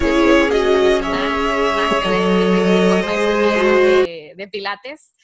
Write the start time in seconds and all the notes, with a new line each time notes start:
0.00 C#4 E4 G#4 C#5
0.50 F#4 D#5
1.01 G#4 C#5 E5
2.01 F#3 A4 D#5
3.02 G#3 G#4 C5
3.56 F#4